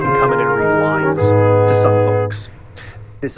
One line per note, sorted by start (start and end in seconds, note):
0.00 0.60 C#3
0.00 0.57 F4
0.00 0.89 G#4
0.00 0.28 C5
0.28 1.15 A#4
0.57 1.18 D#3
0.57 1.01 D#4
0.90 1.16 G4
1.03 1.15 C#4
1.15 2.34 G#2
1.15 2.30 B3
1.15 2.32 D#4
1.15 2.31 G#4